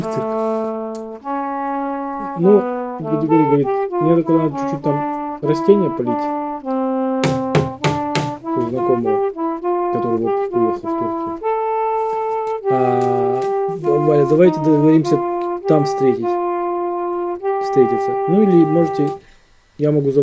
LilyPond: \new Staff \with { instrumentName = "saxophone" } { \time 4/4 \tempo 4 = 100 a2 cis'2 | b4 a8 a'8 g'8 f'8 e'8 cis'8 | d'4 e'4 d'4 c'4~ | c'4 d'4 e'8 f'8 g'8 e'8 |
f'4 g'8 f'8 e'4 a'4~ | a'4 g'2 f'4 | dis'4 f'4 g'4 f'4~ | f'4 g'2. | }